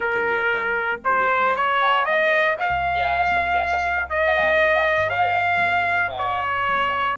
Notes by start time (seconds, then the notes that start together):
0.00 A#4
1.04 C5
1.55 C#5
2.05 D#5
2.60 F5
4.09 D#5
5.09 F5
6.18 C#5